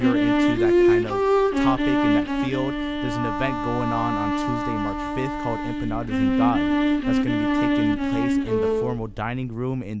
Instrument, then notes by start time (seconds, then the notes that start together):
viola
0.00 C4
0.12 D4
0.56 F4
1.09 G4
1.52 C#4
1.77 D4
2.26 C#4
2.51 D4
6.09 C4
6.53 D4
7.02 C4
7.26 D4
7.97 C#4
8.47 A3